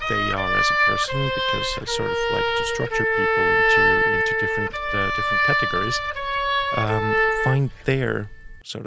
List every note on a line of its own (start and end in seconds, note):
0.00 0.36 D#5
0.36 1.07 D5
1.07 1.80 C5
1.86 2.90 A#4
2.90 4.71 A4
4.72 6.14 D5
6.14 6.87 C#5
6.87 7.59 A4